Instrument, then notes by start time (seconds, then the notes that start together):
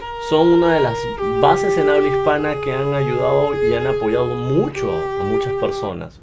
violin
0.00 A#4
1.18 G4
2.36 G#4
4.74 G4